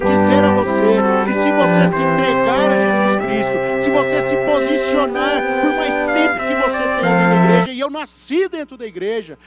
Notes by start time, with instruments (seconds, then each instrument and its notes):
0.00 cello G2, horn B3, saxophone D4, trumpet G4
0.63 cello G3, horn C4, saxophone E4
0.96 saxophone F#4, trumpet A4
1.26 horn D4, saxophone G4, trumpet B4
1.60 cello F3
1.92 cello E3, horn C4, trumpet C5
2.25 cello C3
2.55 cello G3, trumpet D5
2.87 horn B3
3.19 cello C3, horn C4, trumpet E5
4.47 cello C4
5.08 cello B3, horn D4, trumpet G5
5.41 horn C4
5.76 horn D4
6.07 trumpet F5
6.35 horn C4, cello C4, trumpet E5
6.72 trumpet D5
7.01 cello F3, saxophone A4, trumpet F5
7.34 trumpet E5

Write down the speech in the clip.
dizer a você que se você se entregar a Jesus Cristo, se você se posicionar por mais tempo que você tenha dentro da igreja, e eu nasci dentro da igreja,